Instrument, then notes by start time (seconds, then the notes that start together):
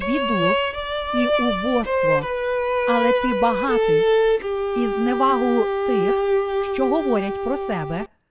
violin
0.00 C#5
0.73 D5
1.85 C5
2.22 B4
3.67 A4
4.41 G4